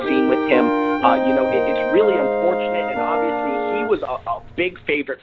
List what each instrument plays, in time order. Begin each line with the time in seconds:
0.00 tuba D#4, trombone G4, horn A#4, trumpet G5
0.51 tuba D4, trombone F4
1.01 tuba C4, trombone D#4, horn C5
1.50 tuba A#3
1.97 tuba G#3, trumpet F5
2.93 tuba A#3, trombone D4, horn A#4
3.43 horn G#4